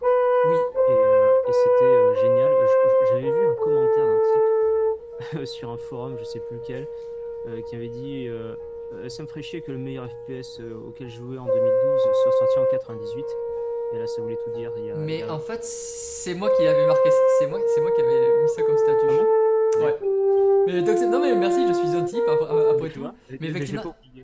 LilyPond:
\new Staff \with { instrumentName = "horn" } { \time 4/4 \tempo 4 = 84 b'4 c''4 b'4 c''4~ | c''8 ais'8 a'2 ais'4~ | ais'1~ | ais'1 |
c''2 ais'2~ | ais'2. c''4~ | c''8 ais'4. a'2 | g'4 f'2 ais'8 a'8 | }